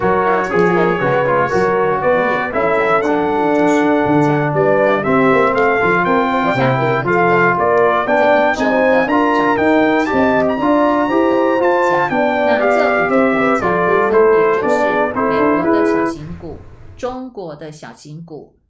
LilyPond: <<
  \new Staff \with { instrumentName = "trumpet" } { \time 4/4 \tempo 4 = 119 cis''1 | d''4 e''4 fis''2~ | fis''4 d''4 e''4 f''4 | g''2 f''4 d''4 |
g''4 gis''4 ais''4 g''4 | a''8. ais''2~ ais''16 a''4 | g''4 f''4 e''4 d''4 | c''4 d''4 c''4 b'4 | }
  \new Staff \with { instrumentName = "horn" } { \time 4/4 ais'4 gis'8 ais'8 b'4 ais'4 | b'4 a'2.~ | a'4 b'4 g'4 a'4 | ais'8 c''16 d''16 c''8 ais'8 a'4 ais'4 |
d''4 c''4 ais'2 | dis''4 d''4 c''2 | d''2 c''8 b'8 a'4~ | a'4. gis'8 a'4 gis'4 | }
  \new Staff \with { instrumentName = "trombone" } { \time 4/4 fis'4 gis'4 fis'8 f'8 fis'4~ | fis'4 e'4 d'2~ | d'2 c'4. f'8~ | f'4 e'4 f'2 |
d'4 dis'4 f'4 dis'4 | g'4 f'4 g'4 f'4 | d'4 g'2 f'4 | e'4 d'4 e'2 | }
  \new Staff \with { instrumentName = "tuba" } { \time 4/4 fis4 f4 cis4 fis4 | b4 cis'4 d'2 | d4 g4 c'8 ais8 a8 f8 | c'4 c4 f4 ais4 |
b4 c'4 d'4 dis'4 | c'4 d'4 e'4 f'4 | b2 c'4 f8 g8 | a4 b4 c'8 d'8 e'4 | }
>>